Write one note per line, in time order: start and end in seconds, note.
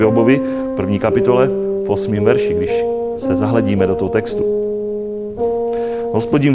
0.00 1.06 C4
1.07 2.14 G3
2.15 2.67 G#3
2.67 3.20 A#3
3.21 3.75 C4
3.77 4.29 A#3
4.29 5.36 G#3
5.36 6.42 A#3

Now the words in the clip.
Jobovi, první kapitole, v osmém verši, když se zahledíme do toho textu. Hospodin